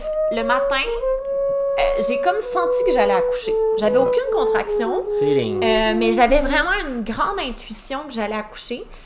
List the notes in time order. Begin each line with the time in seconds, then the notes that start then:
0.00 D#5
0.37 C#5
0.83 A#4
0.99 C5
1.18 C#5
2.42 B4
3.43 A4
3.83 B4
4.24 A4
4.64 G#4
4.83 F#4
5.03 G#4
5.43 F#4
5.84 F4
6.27 C#4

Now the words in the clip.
le matin, euh, j'ai comme senti que j'allais accoucher. J'avais Ouais. aucune contraction, Feeling. euh, mais j'avais vraiment une grande intuition que j'allais accoucher.